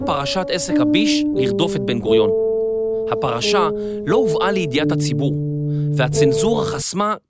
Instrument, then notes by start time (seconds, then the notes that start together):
tuba
0.00 C#4
0.68 D4
1.33 G3
2.05 A3
3.41 G#3
4.08 A3
4.76 D3
6.13 A3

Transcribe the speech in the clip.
פרשת עסק הביש לרדוף את בן גוריון. הפרשה לא הובאה לידיעת הציבור, והצנזורה חסמה